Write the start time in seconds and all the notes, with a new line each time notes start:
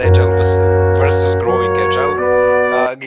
0.00 F#2 A#3 C#4 F#4
1.45 F#3 F#4 C#5
2.17 B3 D5